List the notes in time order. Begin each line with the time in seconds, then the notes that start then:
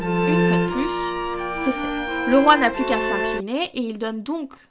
0.00 F3 F4 A4 A5
0.68 A#3 D5 A#5
1.38 G5
1.53 E4
1.72 D4
2.06 E4 C5
2.73 A3 F#4 A5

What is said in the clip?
Une fois de plus, c'est fait. Le roi n'a plus qu'à s'incliner et il donne donc